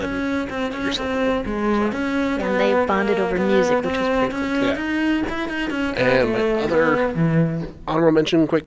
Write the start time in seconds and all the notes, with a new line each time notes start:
0.00 C#4
0.49 C4
0.72 C#4
0.96 C4
1.45 G#3
1.92 C#4
2.40 B3
2.88 A#3
3.37 B3
3.83 C4
4.31 C#4
4.75 D#4
5.29 E4
5.48 D#4
5.70 C#4
5.98 B3
6.20 A3
6.69 B3
7.14 E3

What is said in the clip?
and you're still cool. So Yeah, and they bonded over music, which was pretty cool too. yeah. And my other honorable mention quick